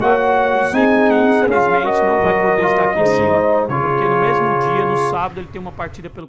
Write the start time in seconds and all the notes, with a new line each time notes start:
0.00 A#3 F#4 C#5 F#5
0.72 C4 D#4 G#4 G#5
1.10 F#5
1.46 C#4 F4 F5
1.83 F#4 A#4 D#5
2.22 F#3
2.61 F4
2.94 G#3 D#4 C5
3.68 C#3 F4 G#4 C#5